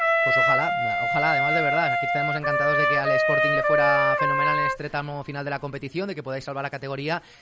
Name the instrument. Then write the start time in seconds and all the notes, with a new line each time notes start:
trumpet
0.00 E5
0.60 F5
2.42 D5
3.04 D#5
3.63 D5
4.18 C5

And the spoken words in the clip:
Pues ojalá, ojalá, además de verdad, aquí estaremos encantados de que al Sporting le fuera fenomenal en este tramo final de la competición, de que podáis salvar la categoría